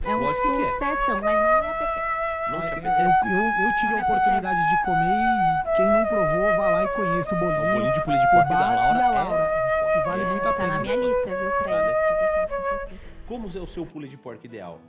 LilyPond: \new Staff \with { instrumentName = "flute" } { \time 4/4 \tempo 4 = 149 b'2 cis''4 dis''4 | e''2. fis''4 | gis''2 fis''4 gis''4 | fis''2 e''4 dis''4~ |
dis''4 cis''4 dis''2 | f''4 fis''2 dis''4~ | dis''4 cis''2 b'4 | cis''4 dis''2 cis''4 | }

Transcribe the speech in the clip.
É um Lógico que é. sucessão, mas não me apetece. Não te Eu, apetece? eu, eu, eu tive Não a oportunidade apetece. de comer e quem não provou, vá lá e conheça o bolinho. O bolinho de pule de porco da Laura e a é Laura, foda. que vale É, muito a Tá pena. na minha Pode- lista, viu? Pra Tá, ir. né? Pode deixar, com certeza. Como é o seu pulo de porco ideal?